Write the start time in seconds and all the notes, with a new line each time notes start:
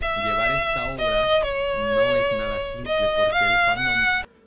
0.01 E5
0.98 D#5
1.42 C#5
2.85 D#5
3.32 F5
3.76 F#5